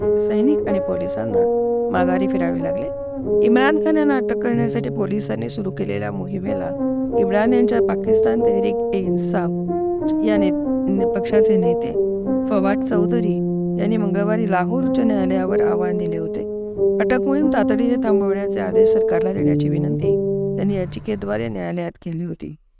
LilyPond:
\new Staff \with { instrumentName = "tuba" } { \time 4/4 \tempo 4 = 93 gis4 cis'4 ais4 c'4 | cis'4 gis2 cis4~ | cis2 cis'8 c'8 ais8 gis8 | g8 a8 ais4 f4 f'8 dis'8 |
d'8 c'8 ais8 a8 ais8 g8 c'4 | f2. c'4 | gis2 g4 c'4 | g4 a4 d4 g4 | }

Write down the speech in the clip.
सैनिक आणि पोलिसांना माघारी फिरावे लागले. इम्रान खान यांना अटक करण्यासाठी पोलिसांनी सुरू केलेल्या मोहिमेला इम्रान यांच्या पाकिस्तान तहरीक ए इन्साफ याने पक्षाचे नेते फवाद चौधरी यांनी मंगळवारी लाहोर उच्च न्यायालयावर आव्हान दिले होते. अटक मोहीम तातडीने थांबवण्याचे आदेश सरकारला देण्याची विनंती त्यांनी याचिकेद्वारे न्यायालयात केली होती.